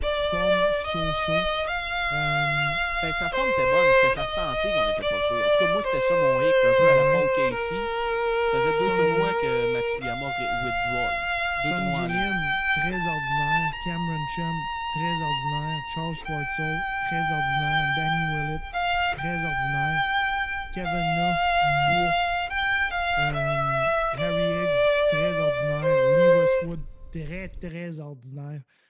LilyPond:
\new Staff \with { instrumentName = "violin" } { \time 4/4 \tempo 4 = 72 d''4 dis''4 f''2 | c''4 dis''4 d''4 c''4~ | c''4 ais'2. | f''2~ f''8 g''4 a''8~ |
a''8 ais''2. g''8~ | g''2~ g''8 f''8 g''4~ | g''4 f''2 g''8 f''8 | e''4 d''2 c''4 | }